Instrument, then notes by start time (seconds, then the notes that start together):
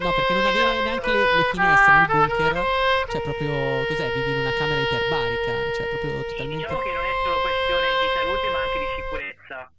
oboe
0.00 C5
1.02 B4
1.57 G4
2.08 A4
2.28 A#4
2.54 C5
3.08 A#4
6.69 C5